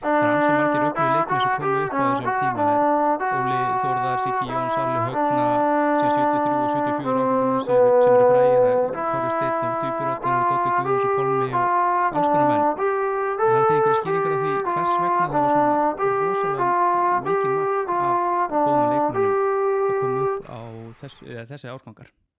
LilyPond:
\new Staff \with { instrumentName = "trombone" } { \time 4/4 \tempo 4 = 94 d'4. e'8 fis'8 g'8 cis'8 fis'8 | d'4 fis'2 e'4 | d'2. c'4 | b2 e'2 |
f'4 g'4 f'4 d'4 | g'4 a'4 g'4 f'4 | d'4 g'4 f'4 g'4 | f'4 d'4 g'2 | }